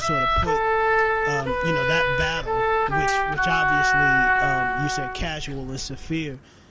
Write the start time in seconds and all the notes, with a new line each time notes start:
0.00 E5
0.45 A4
1.45 B4
2.45 A4
2.90 G4
3.36 F#4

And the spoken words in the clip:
sort of put um, you know that battle, which which obviously um, you said Casual and Saafir,